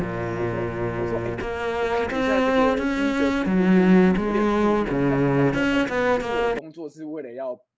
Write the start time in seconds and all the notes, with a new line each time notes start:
0.00 A#2
1.40 A#3
2.10 C4
2.77 C#4
3.45 F#3
4.16 G#3
4.89 C#3
5.53 C#4
5.88 B3
6.20 A#3